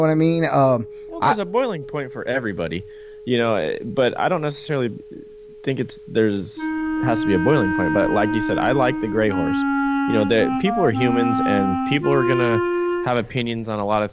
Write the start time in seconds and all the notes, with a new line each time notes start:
0.00 G#4
6.56 D#4
9.25 C#4
10.35 C4
10.63 A#3
10.92 C4
12.00 F4